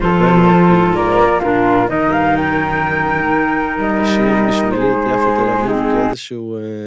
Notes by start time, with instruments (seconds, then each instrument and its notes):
0.00 cello F3, clarinet F4, flute A4 C5
0.93 cello A#3, flute A#4 D5
1.39 cello A#2, clarinet D4, flute F4 A#4
1.86 cello D#3, clarinet D#4, flute A#4 D#5
2.12 flute F5
2.36 flute G5
3.78 cello G3, flute D#5
4.71 cello G#3, flute G#4 C5
5.66 clarinet C4, flute D#4 G#4